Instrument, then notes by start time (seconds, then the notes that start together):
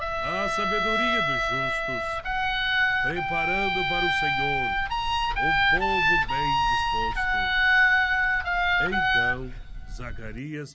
oboe
0.00 E5
2.24 F#5
3.15 G5
4.89 A#5
5.35 G5
5.80 A5
6.28 A#5
7.15 F#5
8.44 F5
8.91 F#5